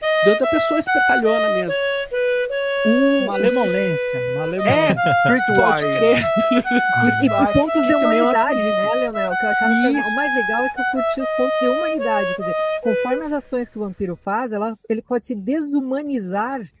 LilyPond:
\new Staff \with { instrumentName = "clarinet" } { \time 4/4 \tempo 4 = 145 dis''4 e''4 fis''4 dis''4 | cis''4 b'4 cis''2 | b'2. dis''4 | f''4 fis''4 dis''4 e''4 |
fis''4. e''8 dis''8 e''4.~ | e''8 dis''4. e''8 fis''4. | gis''2 fis''8 e''8 dis''4~ | dis''4 cis''4 dis''4 b'4 | }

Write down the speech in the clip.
da pessoa espertalhona mesmo. O, Malemolência, o malemolência. É, pode crer. E, e pontos de é uma humanidade, né, Leonel? O que eu achava que o mais legal é que eu curti os pontos de humanidade. Quer dizer, conforme as ações que o vampiro faz, ela, ele pode se desumanizar